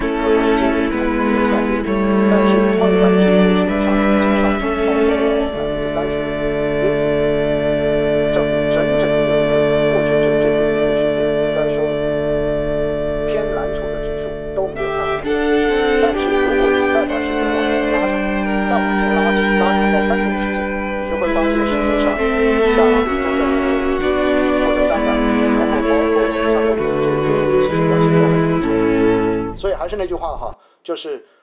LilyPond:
<<
  \new Staff \with { instrumentName = "violin" } { \time 4/4 \tempo 4 = 65 a'4 b'4 cis''4 d''4 | e''4. d''2~ d''8~ | d''1~ | d''1 |
e''8 fis''4 g''4 fis''4 g''8~ | g''2. e''4~ | e''2 d''2 | cis''4 b'2 a'4 | }
  \new Staff \with { instrumentName = "violin" } { \time 4/4 e'2. a'4 | b'4 a'4 fis'2~ | fis'1~ | fis'1 |
g'8 a'4 g'4 c''4. | ais'2 b'2 | a'4 fis'2 e'4~ | e'4 fis'4 e'2 | }
  \new Staff \with { instrumentName = "viola" } { \time 4/4 cis'4 b4 a4. d'8~ | d'4 cis'4 a2~ | a1~ | a1~ |
a8 d'2.~ d'8~ | d'2. e'8 d'8 | c'8 b8 cis'4 d'4 b4 | a4. gis16 fis16 gis4 cis'4 | }
  \new Staff \with { instrumentName = "cello" } { \time 4/4 a4 gis4 g4 fis4 | g4 a4 d2~ | d1~ | d1~ |
d8 d'8 c'8 b4 a4 g8~ | g2. gis4 | a4 ais4 b4 gis4 | a4 d4 e4 a,4 | }
>>